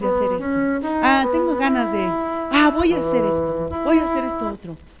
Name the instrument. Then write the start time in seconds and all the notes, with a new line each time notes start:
bassoon
0.00 B3
0.39 C#4
0.81 D#4
1.21 B3
1.62 E4
2.89 E3
3.69 E4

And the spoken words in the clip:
de hacer esto. Ah, tengo ganas de, ah, voy a hacer esto, voy a hacer esto otro.